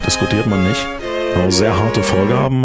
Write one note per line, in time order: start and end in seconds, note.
0.00 0.49 C4
0.00 0.99 G#4
0.00 0.49 D#5
0.00 0.48 G#5
0.48 1.01 C#4
0.48 1.01 C#5
0.48 0.97 F5
0.99 1.49 A3
0.99 1.99 F4
0.99 1.47 C5
0.99 1.49 D#5
1.47 1.73 A#3
1.47 2.46 A#4
1.47 2.48 C#5
1.73 1.97 G#3
1.97 2.47 G3
1.97 2.48 A#3